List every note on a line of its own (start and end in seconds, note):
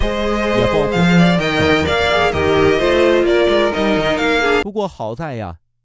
0.00 0.94 G#3
0.00 1.38 G#4
0.00 1.17 C5
0.00 0.91 D#5
0.91 1.37 F3
0.91 1.37 F5
1.18 1.40 D5
1.37 1.84 D#3
1.37 2.08 A#4
1.37 1.85 D#5
1.37 1.86 G5
1.85 2.32 A#3
1.85 2.31 D5
1.85 2.32 F5
2.11 2.33 G#4
2.32 2.79 D#3
2.32 2.79 G4
2.32 2.78 A#4
2.32 3.25 D#5
2.78 3.23 A3
2.78 3.71 F4
2.78 3.25 C5
3.23 3.46 A#3
3.23 4.40 A#4
3.23 3.72 D5
3.48 3.71 G#3
3.71 3.97 G3
3.71 4.41 D#4
3.71 4.17 D#5
3.97 4.18 D#3
4.17 4.63 A#3
4.17 4.63 F5
4.40 4.63 D4
4.40 4.63 G#4